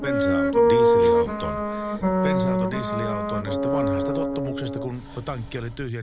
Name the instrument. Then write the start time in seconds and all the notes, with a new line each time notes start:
bassoon
0.00 C#4
0.52 A#3
1.26 G#3
2.01 F#3
2.71 G#3
3.44 C#3